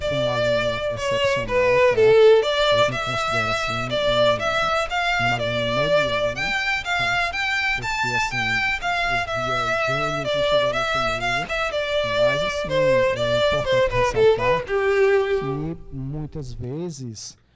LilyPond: \new Staff \with { instrumentName = "violin" } { \time 4/4 \tempo 4 = 123 d''2 cis''4 b'4 | a'4 d''4 e''2 | d''4 e''4 f''4 d''4~ | d''4 g''4 f''4 g''4 |
a''4 g''4 f''4 e''4~ | e''4 d''4 e''4 f''8 e''8 | d''2 c''4 d''4 | c''8 b'8 a'8 b'8 g'2 | }